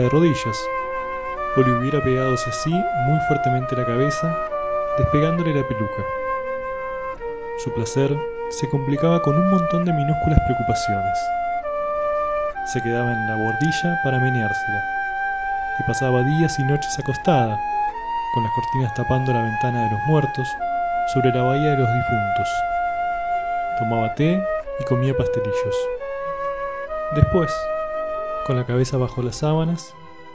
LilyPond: \new Staff \with { instrumentName = "flute" } { \time 4/4 \tempo 4 = 67 c''4. d''8 dis''4 f''4 | dis''4 d''4 c''2 | ais'2 d''4 f''4~ | f''4 d''4 g''2~ |
g''2. gis''16 g''16 gis''8 | ais''4 gis''2 f''4~ | f''2. dis''8 cis''8 | b'4 cis''4 dis''2 | }